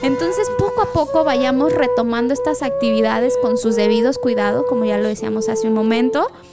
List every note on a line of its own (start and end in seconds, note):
0.00 1.03 B4
1.05 1.55 C#5
1.55 2.06 B4
2.06 2.32 A#4
2.34 2.59 B4
2.59 3.11 C#5
3.12 3.63 B4
3.63 4.11 A#4
4.11 5.15 B4
5.17 6.20 A4